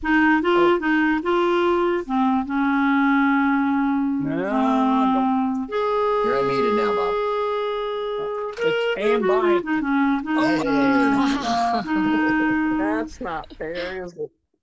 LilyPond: \new Staff \with { instrumentName = "clarinet" } { \time 4/4 \tempo 4 = 147 dis'4 f'4 dis'4 f'4~ | f'4 c'4 cis'2~ | cis'2. c'4~ | c'2 gis'2~ |
gis'1~ | gis'4 ais'4 gis'8 fis'8 f'8 dis'8 | cis'4 dis'4 cis'2 | ais4 dis'2. | }